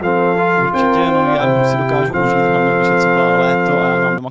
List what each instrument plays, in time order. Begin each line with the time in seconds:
0.00 tuba F3, trombone C4, horn A4, trumpet F5
0.37 trombone F4
0.73 tuba C4, horn A#4, trumpet G5
1.07 horn C5
1.24 horn D5
1.39 tuba C3, trombone E4, horn C5
1.76 horn G4
2.12 tuba F3, trombone C4, horn A4, trumpet F5